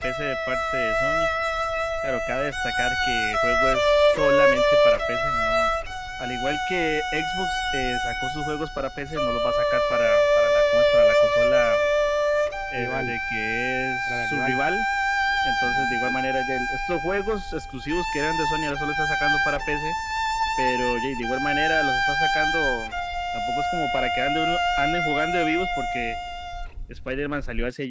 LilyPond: \new Staff \with { instrumentName = "violin" } { \time 4/4 \tempo 4 = 72 e''2. fis''4 | e''8 d''8 cis''8 d''8 e''4 fis''4~ | fis''2. d''4~ | d''2. g''4~ |
g''1~ | g''4. a''4 g''4 a''8~ | a''4. g''2 f''8~ | f''1 | }